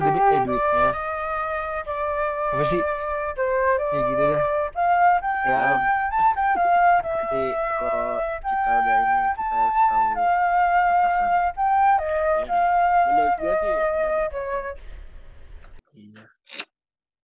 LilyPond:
\new Staff \with { instrumentName = "flute" } { \time 4/4 \tempo 4 = 130 g'4 d''4 dis''2 | d''2.~ d''16 c''8.~ | c''16 d''2 f''4 g''8.~ | g''4~ g''16 a''8 g''8 f''4 e''8.~ |
e''2~ e''16 g''4.~ g''16~ | g''16 a''4.~ a''16 f''2~ | f''4 g''4 dis''4 f''4~ | f''4 dis''2 cis''4 | }